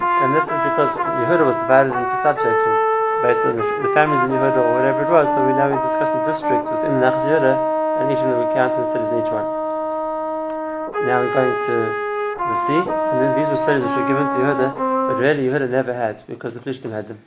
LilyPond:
\new Staff \with { instrumentName = "trombone" } { \time 4/4 \tempo 4 = 126 f'4 e'4 f'16 e'4.~ e'16 | fis'4 a'2~ a'8 gis'8 | g'8 f'8 dis'2 d'4 | dis'4. d'8 dis'2~ |
dis'1~ | dis'2. gis'4~ | gis'2 f'4 dis'4~ | dis'4 cis'2 c'4 | }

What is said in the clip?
and this is because Yehuda was divided into subsections based on the, the families in Yehuda or whatever it was. So we now we're discussing districts within the Nachas Yehuda, and each of them we count in cities in each one. Now we're going to the sea, and then these were cities which were given to Yehuda, but really Yehuda never had because the Plishtim had them.